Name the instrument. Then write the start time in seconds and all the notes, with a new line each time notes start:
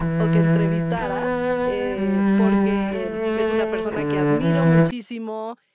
cello
0.00 E3
0.99 B3
1.96 G3
2.92 A3
3.96 D3
4.41 E3